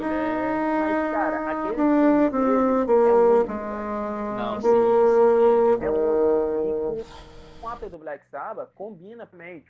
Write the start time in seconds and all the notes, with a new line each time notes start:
0.00 D#4
1.76 D4
2.31 C4
2.86 A#3
3.47 G#3
4.62 A#3
5.79 D#3